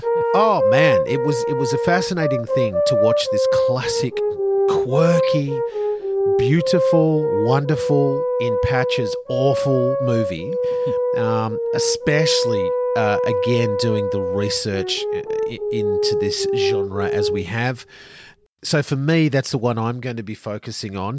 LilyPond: \new Staff \with { instrumentName = "horn" } { \time 4/4 \tempo 4 = 110 ais'4 c''4 ais'2 | d''8 c''8 d''4 c''4 ais'8 gis'8 | g'4 c''4 ais'8 gis'8 g'4 | c''4 ais'4 b'2~ |
b'4 cis''2 b'4~ | b'4 ais'4 b'2~ | b'2. fis'8 gis'8 | a'8 gis'4. g'4 gis'4 | }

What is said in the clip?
oh man, it was it was a fascinating thing to watch this classic, quirky, beautiful, wonderful, in patches, awful movie, um, especially. Uh, again, doing the research into this genre as we have. So for me, that's the one I'm going to be focusing on.